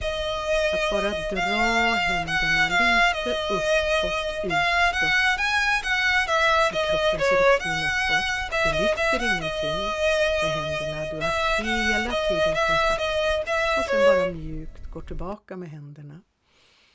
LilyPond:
\new Staff \with { instrumentName = "violin" } { \time 4/4 \tempo 4 = 134 dis''2. f''4~ | f''4 fis''4 f''4 dis''4~ | dis''2 f''4 fis''4 | gis''4 fis''4 e''4 dis''4 |
cis''4 fis''2 e''8 dis''8 | e''8 fis''8 dis''2.~ | dis''4 e''4 fis''4 dis''4 | e''4 dis''4 e''4 cis''4 | }